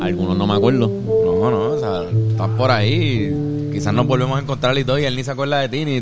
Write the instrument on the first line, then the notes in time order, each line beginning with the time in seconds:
tuba
0.00 F3
0.50 G3
1.06 A3
2.10 A2
3.16 D3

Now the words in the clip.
Algunos no me acuerdo. No, no, o sea, están por ahí. Quizás nos volvemos a encontrar y todo, y él ni se acuerda de ti ni